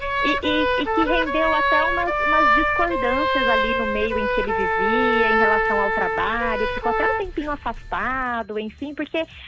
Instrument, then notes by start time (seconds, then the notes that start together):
oboe
0.00 C#5
0.42 B4
0.85 A4
1.06 B4
1.25 C#5
2.06 D5
2.89 C5
4.09 B4
4.47 A4
6.40 B4
6.82 A4